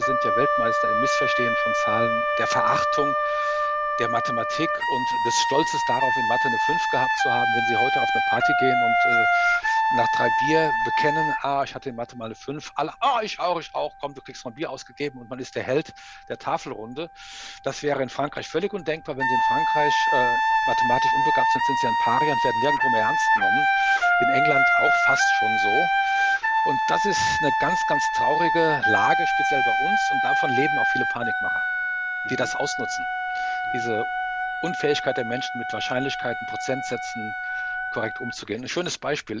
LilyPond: \new Staff \with { instrumentName = "trumpet" } { \time 4/4 \tempo 4 = 50 d''1 | ais''4 a''4 g''4 f''4 | a''4. g''2~ g''8~ | g''1 |
a''2 ais''4 a''8 g''8 | f''4 g''4 a''2 | g''2 fis''2~ | fis''1 | }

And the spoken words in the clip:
sind ja Weltmeister im Missverstehen von Zahlen, der Verachtung der Mathematik und des Stolzes darauf, in Mathe eine 5 gehabt zu haben, wenn Sie heute auf eine Party gehen und äh, nach drei Bier bekennen, ah, ich hatte in Mathe mal eine 5, alle, ah, ich auch, ich auch, komm, du kriegst mal ein Bier ausgegeben und man ist der Held der Tafelrunde. Das wäre in Frankreich völlig undenkbar, wenn Sie in Frankreich äh, mathematisch unbegabt sind, sind sie ein Paria und werden nirgendwo mehr ernst genommen. In England auch fast schon so. Und das ist eine ganz, ganz traurige Lage, speziell bei uns. Und davon leben auch viele Panikmacher, die das ausnutzen diese Unfähigkeit der Menschen mit Wahrscheinlichkeiten, Prozentsätzen korrekt umzugehen. Ein schönes Beispiel.